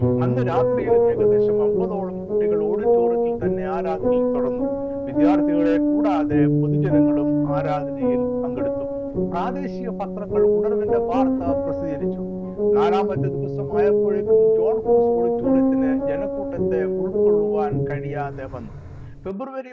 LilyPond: \new Staff \with { instrumentName = "tuba" } { \time 4/4 \tempo 4 = 105 b,4 b8 ais8 gis4 fis4 | gis4 ais4 fis4 b4 | cis'4 d'2 d4 | d'4 cis'4 b4 cis'4 |
fis2 gis4 ais8 c'8 | cis'4 fis4 gis4 cis4 | gis4 a4 ais4 c'4 | cis'4 fis4 gis4 cis4 | }